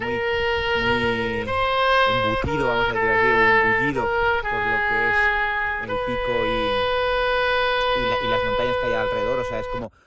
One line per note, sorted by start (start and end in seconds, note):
0.00 1.46 A#4
1.46 2.45 C5
2.46 2.94 A#4
2.94 3.92 A4
3.95 4.43 A#4
4.43 5.88 G#4
5.88 9.81 B4